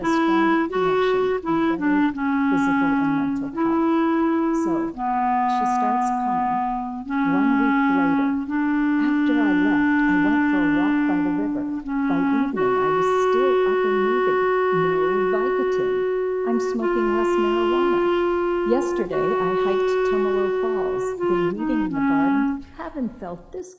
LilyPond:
\new Staff \with { instrumentName = "clarinet" } { \time 4/4 \tempo 4 = 85 e'4 fis'4 e'8 d'8 cis'4~ | cis'4 e'2 b4~ | b2 cis'2 | d'1~ |
d'8. cis'4 fis'2~ fis'16~ | fis'2.~ fis'8. f'16~ | f'2. fis'4~ | fis'2 f'8 dis'8 cis'4 | }